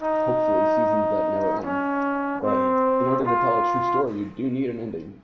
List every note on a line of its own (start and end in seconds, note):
0.00 1.62 D#4
1.63 2.43 C#4
2.43 3.24 C4
3.25 4.06 F4